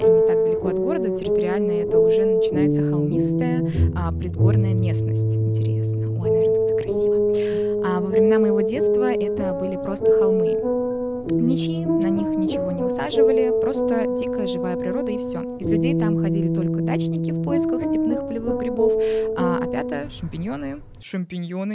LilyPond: \new Staff \with { instrumentName = "tuba" } { \time 4/4 \tempo 4 = 96 a4 fis4 gis4 a4 | d4 e4 e,4 a,4~ | a,2 a4 gis4~ | gis4 a4 gis4 cis'4 |
a4 b4 e4 e'8 dis'8 | cis'8 b8 a4 b2~ | b4 e2. | e'8 dis'8 cis'8 b8 a4 b4 | }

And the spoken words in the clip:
и не так далеко от города, территориально это уже начинается холмистая а, предгорная местность. Интересно. Ой, наверное, там так красиво. А во времена моего детства это были просто холмы. Ничьи, на них ничего не высаживали, просто дикая живая природа и все. Из людей там ходили только дачники в поисках степных полевых грибов, а опята— шампиньоны. Шампиньоны